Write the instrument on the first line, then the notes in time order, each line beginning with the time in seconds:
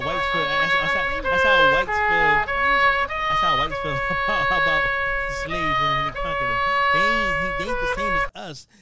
oboe
0.00 C#5
1.23 C5
1.87 G#4
2.46 C#5
3.08 D#5
3.70 C#5
5.49 D#5
6.14 C#5
7.66 B4
7.96 C#5